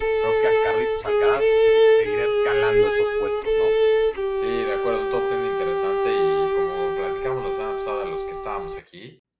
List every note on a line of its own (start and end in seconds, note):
0.00 1.02 A4
1.05 1.39 G#4
1.39 2.05 A4
2.05 3.43 G#4
3.45 4.13 A4
4.16 8.79 G4